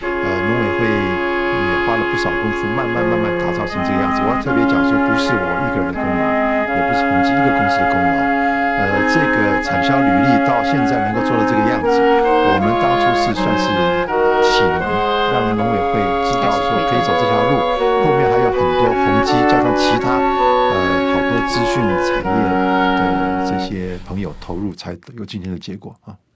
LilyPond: <<
  \new Staff \with { instrumentName = "flute" } { \time 4/4 \tempo 4 = 81 cis''1~ | cis''4 dis''4 gis'2 | dis''4 f''2. | gis''4 f''4. fis''8 gis''4 |
fis''4 f''4 gis''4 fis''4~ | fis''4 f''2. | fis''4 gis''4 fis''8 gis''8 a''4 | gis''2 fis''2 | }
  \new Staff \with { instrumentName = "oboe" } { \time 4/4 gis'1~ | gis'2 f'2 | gis'1~ | gis'1 |
ais'8 c''8 cis''4 c''4 ais'4 | c''4 cis''2.~ | cis''4 b'8 cis''8 a'8 b'8 cis''4~ | cis''4. b'8 ais'2 | }
  \new Staff \with { instrumentName = "clarinet" } { \time 4/4 f'1~ | f'4 c'4 cis'2 | c'4 cis'2. | dis'4 cis'2 dis'4 |
cis'8 dis'8 f'4 dis'8 f'8 fis'4 | gis'1 | fis'1~ | fis'4 f'4 cis'2 | }
  \new Staff \with { instrumentName = "bassoon" } { \time 4/4 cis1 | f4 gis4 cis'2 | gis4 cis2. | c'4 cis'2 c'4 |
ais4 gis4 fis8 f8 dis4 | gis4 cis2 b4 | ais4 b8 cis'8 d'4 cis'8 b8 | cis'4 cis4 fis2 | }
>>